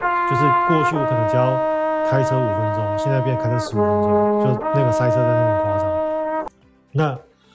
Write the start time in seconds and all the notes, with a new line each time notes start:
0.01 F4
0.94 D#4
3.71 G#3
4.61 D#4